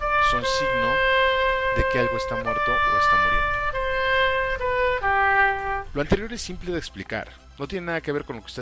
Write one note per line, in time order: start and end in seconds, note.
0.00 0.42 D5
0.42 2.45 C5
2.45 3.73 D5
3.73 4.59 C5
4.59 5.01 B4
5.01 5.87 G4